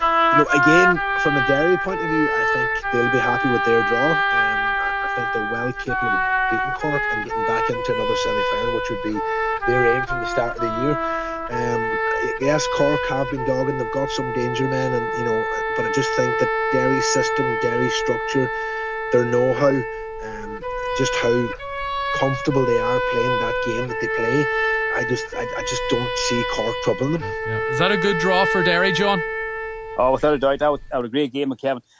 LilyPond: \new Staff \with { instrumentName = "oboe" } { \time 4/4 \tempo 4 = 64 e'8 f'8 g'4 a'4 g'4~ | g'2~ g'16 fis'4 gis'8 a'16~ | a'16 b'4. a'8 g'8 f'8 e'8.~ | e'16 a'4 b'4 a'4.~ a'16~ |
a'1~ | a'2 b'4 cis''4 | b'4. a'4. b'4~ | b'4 a'2. | }